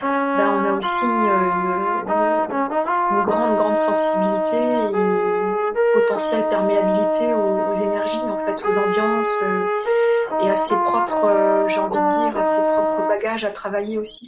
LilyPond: \new Staff \with { instrumentName = "trombone" } { \time 4/4 \tempo 4 = 146 cis'2 f'2~ | f'4 dis'4 cis'8 dis'8 f'4 | dis'1 | gis'2 ais'4 dis'4~ |
dis'1~ | dis'4 gis'2. | ais'4 dis'4 f'4 dis'4~ | dis'4 d'4 dis'2 | }